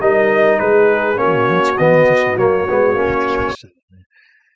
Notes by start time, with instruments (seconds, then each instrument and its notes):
0.00 tuba G3, trombone D#4, horn A#4, trumpet D#5
0.59 tuba G#3, horn G#4, trumpet B4
1.16 tuba A#3, trombone C#4, horn F#4, trumpet C#5
1.77 tuba B3, trombone B3, trumpet D#5
2.36 tuba F#3, trombone A#3, trumpet C#5
2.69 tuba G#3, trombone B3
2.94 tuba A#3, trombone C#4